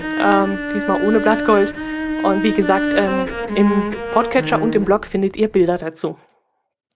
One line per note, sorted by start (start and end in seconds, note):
0.00 0.42 D#4
0.42 1.74 D4
1.74 2.61 D#4
2.61 3.05 D4
3.05 3.27 C4
3.29 3.48 A#3
3.48 3.92 G#3
3.94 4.38 A#3
4.38 4.81 D#3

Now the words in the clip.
ähm, diesmal ohne Blattgold. Und wie gesagt, ähm, im Podcatcher und im Blog findet ihr Bilder dazu.